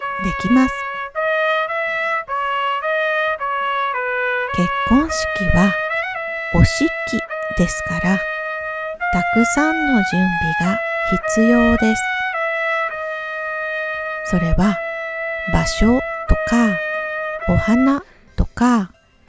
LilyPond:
\new Staff \with { instrumentName = "trumpet" } { \time 4/4 \tempo 4 = 107 cis''2 dis''4 e''4 | cis''4 dis''4 cis''4 b'4 | cis''4 dis''4. e''16 fis''16 e''4~ | e''4 dis''2. |
f''4 fis''4 gis''4 e''4 | dis''4 fis''4 e''4 dis''4~ | dis''2 e''2~ | e''4 dis''2 e''4 | }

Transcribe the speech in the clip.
できます。結婚式はお式ですから、たくさんの準備が必要です。それは場所とかお花とか